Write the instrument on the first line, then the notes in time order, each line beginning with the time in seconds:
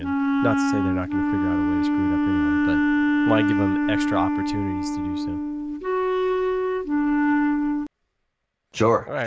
clarinet
0.00 C#4
1.07 D4
5.80 F#4
6.84 D4